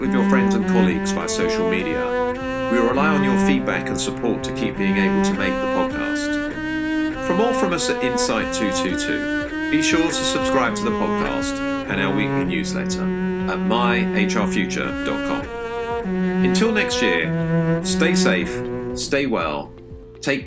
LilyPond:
\new Staff \with { instrumentName = "cello" } { \time 4/4 \tempo 4 = 101 g4 fis8 g8 a4 b4 | c'4 g4 c2 | g4 c'4 d'4 dis'4 | c'4 b4 c'4 d'4 |
dis'4 c'4 gis4 cis'4 | cis4 fis2.~ | fis4 cis'4 ais4 fis4 | b4 e4 fis4 b,4 | }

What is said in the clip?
with your friends and colleagues via social media. We rely on your feedback and support to keep being able to make the podcast. For more from us at Insight 222, be sure to subscribe to the podcast and our weekly newsletter at myhrfuture.com. Until next year, stay safe, stay well, take